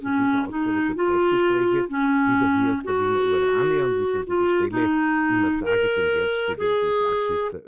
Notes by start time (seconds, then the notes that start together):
0.00 C#4
0.49 D#4
0.95 F4
1.88 C#4
2.83 F#4
4.26 F4
4.69 D#4
5.62 A#4
6.57 G#4